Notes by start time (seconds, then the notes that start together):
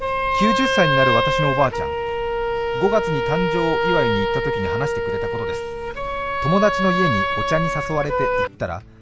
0.00 C5
1.71 A#4
5.95 C#5
8.08 B4